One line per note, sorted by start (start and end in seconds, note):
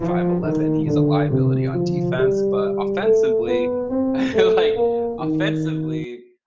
0.00 0.42 F3
0.43 0.86 D#3
0.86 1.29 D3
1.30 1.73 C3
1.73 2.16 F3
2.17 3.02 G3
3.02 3.45 A3
3.46 3.89 B3
3.89 4.32 C4
4.33 4.76 A3
4.76 5.19 A#3
5.19 6.04 D#3